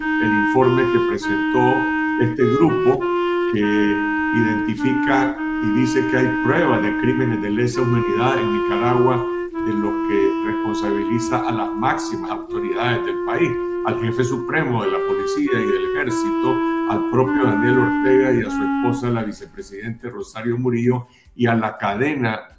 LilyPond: \new Staff \with { instrumentName = "clarinet" } { \time 4/4 \tempo 4 = 101 dis'4 f'4 dis'2 | gis'8 fis'8 f'4 dis'2 | d'4 dis'2.~ | dis'4 f'2. |
e'1~ | e'4 f'2.~ | f'4 g'4 fis'4 e'4~ | e'4 d'2 cis'4 | }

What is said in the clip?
el informe que presentó este grupo que identifica y dice que hay pruebas de crímenes de lesa humanidad en Nicaragua de los que responsabiliza a las máximas autoridades del país, al jefe supremo de la policía y del ejército, al propio Daniel Ortega y a su esposa, la vicepresidente Rosario Murillo, y a la cadena